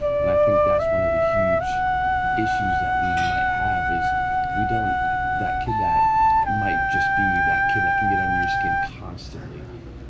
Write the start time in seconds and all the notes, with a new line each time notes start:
0.00 D5
0.79 E5
1.60 F#5
5.66 A5
6.44 G5